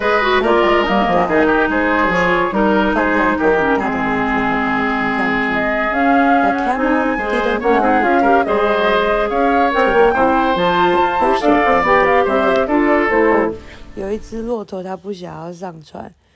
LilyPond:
<<
  \new Staff \with { instrumentName = "flute" } { \time 4/4 \tempo 4 = 142 dis''4 d''4 dis''2 | c''4 cis''4 ais'4 c''4 | ais'4 gis'2.~ | gis'4 dis''4 f''4. fis''8 |
gis''2 fis''4 f''4 | dis''2 f''4 g''4~ | g''4 a''2 f''4 | g''8 f''8 e''4 d''4 c''4 | }
  \new Staff \with { instrumentName = "oboe" } { \time 4/4 b'4 ais'2 gis'8 g'8 | gis'2 ais'4 gis'4 | g'4 gis'2.~ | gis'1~ |
gis'4 c''4 cis''8 gis'4 ais'8 | c''2 cis''2 | c''2. d''4~ | d''4 c''4 a'2 | }
  \new Staff \with { instrumentName = "clarinet" } { \time 4/4 gis'8 fis'8 f'4 ais4 dis'4~ | dis'4 f'4 dis'2~ | dis'8 cis'8 c'2.~ | c'2 cis'2 |
dis'4 gis'4 cis'8 dis'8 f'8 g'8 | gis'2. ais'4 | e'4 f'4. g'8 a'4 | g'2 f'4 e'4 | }
  \new Staff \with { instrumentName = "bassoon" } { \time 4/4 gis4 ais8 gis8 g8 f8 dis4 | gis4 f4 g4 gis4 | dis4 gis2.~ | gis2 cis'2 |
c'4 gis4 ais8 c'8 cis'4 | gis2 cis'4 c'8 ais8 | c'4 f4 f'8 e'8 d'8 c'8 | b4 c'4 d'4 a4 | }
>>